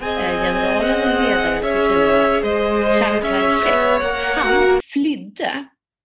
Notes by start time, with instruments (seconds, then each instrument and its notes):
0.00 cello C4, viola G#4, violin D#5 G#5
0.81 violin F#5
1.62 cello C#4, violin C#5 E5
2.42 cello G#3, violin C5 D#5
3.22 cello C#4, violin C#5 E5
3.63 cello B3
3.99 cello A#3, viola A#4, violin F#5
4.42 viola F#4, violin A#4